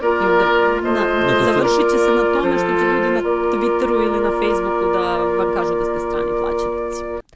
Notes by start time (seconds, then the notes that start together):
0.00 A#3 F4 A#4 D5
0.83 A3 C5 D#5
1.61 A#3 A#4 D5
2.42 F3 A4 C5
3.23 A#3 A#4 D5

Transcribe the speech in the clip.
i onda na, da, završit će su... se na tome što će ljudi na Twitteru ili na Facebooku da vam kažu da ste strani plaćenici.